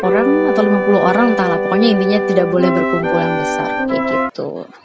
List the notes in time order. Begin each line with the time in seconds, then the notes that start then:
0.00 G3 B3 G4 D5
2.56 C4 E5
3.02 B3 D4 G5
3.77 C4
3.88 E4 C5 E5
4.10 F4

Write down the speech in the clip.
orang atau 50 orang entahlah. Pokoknya intinya tidak boleh berkumpul yang besar. Kayak gitu.